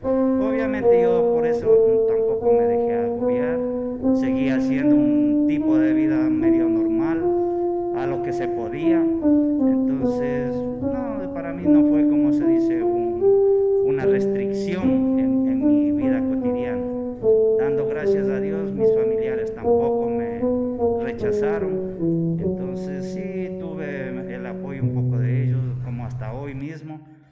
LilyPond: \new Staff \with { instrumentName = "tuba" } { \time 4/4 \tempo 4 = 75 c'4 ais4 a4 ais4 | b4 c'4 d'4 dis'4 | e'4 f'2 e'8 d'8 | c'8 b4 cis'4 d'4 e'8 |
f'8 g'4 g4 c'4 d'8 | c'8 b4 a4 g4 a8~ | a8 ais4 b8 ais8 gis8 fis8 e8 | fis2. b,4 | }